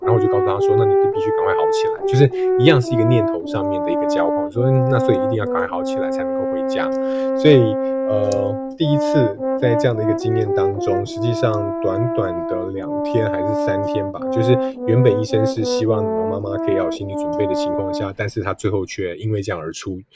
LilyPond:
\new Staff \with { instrumentName = "horn" } { \time 4/4 \tempo 4 = 106 fis'4 g'4 a'4. g'8 | fis'4 e'4 d'2 | c'4. b8 c'2~ | c'2.~ c'8 d'8~ |
d'8 c'8 d'8 e'8 fis'8 g'8 f'8 e'8~ | e'2~ e'8 d'4.~ | d'4 c'4 b4 c'8 b8 | a4 e'4 d'2 | }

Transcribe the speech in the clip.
然后我就告诉他说，那你必须赶快好起来。就是一样是一个念头上面的一个交换。我说，那所以一定要赶快好起来才能够回家。所以，呃，第一次。在这样的一个经验当中，实际上短短的两天还是三天吧，就是原本医生是希望毛妈妈可以要有心理准备的情况下，但是他最后却因为这样而出